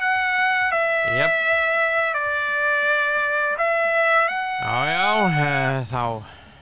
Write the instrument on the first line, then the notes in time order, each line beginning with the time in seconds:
trumpet
0.00 F#5
0.71 E5
2.13 D5
3.57 E5
4.28 F#5